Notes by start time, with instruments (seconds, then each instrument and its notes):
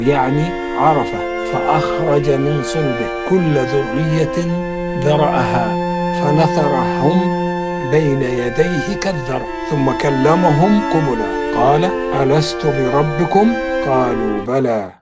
0.00 cello C#4, viola F4, violin A#4 F5
1.12 cello A3, violin C5
2.22 cello A#3, violin D5 G5
3.34 cello C4, viola E4, violin C5
4.47 cello F3, viola F4, violin A5
7.81 cello F4
8.37 violin G5
8.89 violin A5
9.46 cello E4
10.02 cello D4, viola E4, violin E5
10.58 cello C#4
11.12 cello D4, viola F4, violin A4
11.69 cello C4
12.23 cello A#3, violin D5 G5
13.35 cello C4, viola E4, violin C5
13.91 violin G4